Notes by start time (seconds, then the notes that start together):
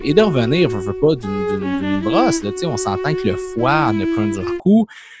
0.00 F#4
1.23 G#4
1.61 C#4
1.81 D4
2.01 E4
2.42 F#4
3.58 E4
4.40 F4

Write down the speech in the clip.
Et de revenir, je ne veux pas d'une brosse. Là, on s'entend que le foie en a pris un dur coup